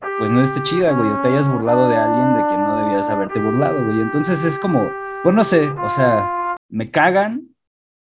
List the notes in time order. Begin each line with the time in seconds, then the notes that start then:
0.02 G4
0.85 C#4
1.65 D4
3.29 G4
5.76 F4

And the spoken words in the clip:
pues no esté chida, güey, o te hayas burlado de alguien de quien no debías haberte burlado, güey. Entonces es como, pues no sé, o sea, me cagan